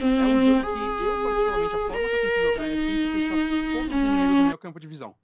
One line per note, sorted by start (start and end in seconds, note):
0.00 0.63 C4
0.63 1.93 G#4
1.93 2.58 A#4
2.58 3.88 D#4
3.90 4.53 C#4